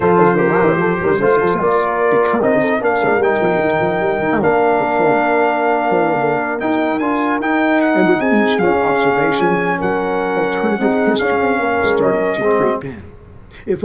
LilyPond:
<<
  \new Staff \with { instrumentName = "trumpet" } { \time 4/4 \tempo 4 = 150 c''1 | d''2 dis''4 f''4 | g''2. f''4~ | f''1~ |
f''8 g''4 gis''4 g''4 fis''8~ | fis''8 gis''4 f''2 gis''8~ | gis''8 fis''2.~ fis''8 | f''2 dis''2 | }
  \new Staff \with { instrumentName = "horn" } { \time 4/4 a'4 ais'4 a'8 ais'8 c''8 a'8 | ais'2~ ais'8 a'8 ais'4~ | ais'1~ | ais'1~ |
ais'1~ | ais'8 gis'2.~ gis'8~ | gis'8 ais'2~ ais'8 gis'4~ | gis'4 ais'2 gis'8 fis'8 | }
  \new Staff \with { instrumentName = "trombone" } { \time 4/4 f'4 g'2 f'4~ | f'2 dis'4 d'4 | dis'2. d'4~ | d'1~ |
d'8 dis'4 f'4 dis'4.~ | dis'4. cis'2~ cis'8~ | cis'2. dis'4 | cis'2. c'4 | }
  \new Staff \with { instrumentName = "tuba" } { \time 4/4 f4. e8 f8 g8 a8 f8 | ais2 c'4 ais8 gis8 | g8 f8 dis8 f8 g8 dis8 ais4~ | ais1~ |
ais8 dis'4 d'4 dis'4.~ | dis'8 c'4 cis'2 f8~ | f8 fis2~ fis8 c'4 | cis'8 c'8 ais8 gis8 fis4 gis4 | }
>>